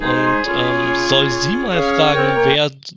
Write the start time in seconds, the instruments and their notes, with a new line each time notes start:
0.00 bassoon G#3, clarinet D#4, oboe G#4, flute C5
0.43 bassoon C#3, clarinet F4, flute C#5
1.70 bassoon C#4, clarinet G#4, oboe C#5, flute F5
2.11 bassoon C4, clarinet A#4, flute G5
2.34 bassoon A#3